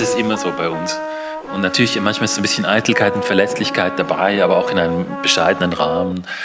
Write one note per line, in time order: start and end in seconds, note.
0.00 0.32 B3
0.34 0.70 C#4
0.71 1.43 D#4
1.46 2.88 C#4
2.88 3.60 B3
3.61 4.33 C#4
4.33 5.05 B3
5.06 5.75 C#4
5.75 6.11 B3